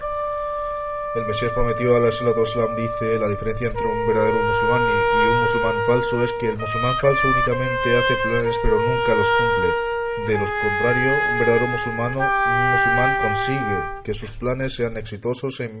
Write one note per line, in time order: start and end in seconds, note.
0.00 3.74 D5
3.74 6.55 A#4
6.58 7.03 D#5
7.03 7.50 D5
7.50 8.43 C5
8.44 10.31 A#4
10.33 12.17 G#4
12.17 14.05 G4